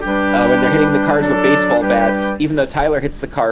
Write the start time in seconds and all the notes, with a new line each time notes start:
0.00 G3 D4 G4 B4
1.19 F#3 A4 D5
1.80 G3 G4 B4